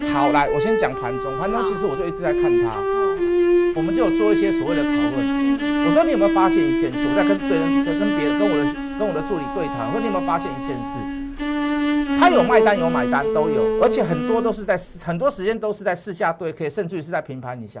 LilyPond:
\new Staff \with { instrumentName = "viola" } { \time 4/4 \tempo 4 = 132 d'4 a'4 g'2~ | g'4 f'4 g'4 f'4~ | f'16 e'2 d'4 cis'8.~ | cis'16 d'4 e'2 d'8.~ |
d'16 cis'4 d'2 cis'8.~ | cis'1~ | cis'4 d'4. cis'8 b8 a8 | b4 a2 b4 | }